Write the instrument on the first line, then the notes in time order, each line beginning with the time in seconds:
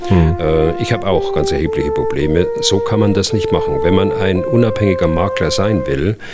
horn
0.00 F4
1.08 G4
1.64 A4
2.19 A#4
3.27 A4
4.34 C5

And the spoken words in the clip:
Hm. Ich habe auch ganz erhebliche Probleme. So kann man das nicht machen. Wenn man ein unabhängiger Makler sein will,